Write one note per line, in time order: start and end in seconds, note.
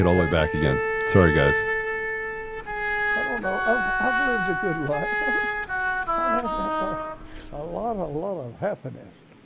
0.00 0.35 G#4
0.35 2.62 A4
2.65 3.41 G#4
3.42 4.91 F#4
4.91 5.67 G#4
5.67 6.05 F#4
6.06 6.42 E4
6.42 7.18 D#4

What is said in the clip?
it all the way back again. Sorry, guys. I don't know. I've, I've lived a good life. I mean, I've had a, a lot, a lot of happiness,